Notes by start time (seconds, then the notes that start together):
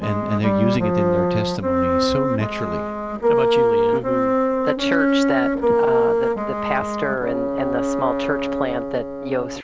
0.00 G#3
0.41 G3
0.78 F3
1.61 C4
2.39 G#3
3.21 A#3
4.02 C4
4.76 C#4
5.60 A#3
6.35 G#3
7.20 C#3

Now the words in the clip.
and and they're using it in their testimony so naturally. How about you, Leanne? Mm-hmm the church that uh, the the pastor and and the small church plant that Jos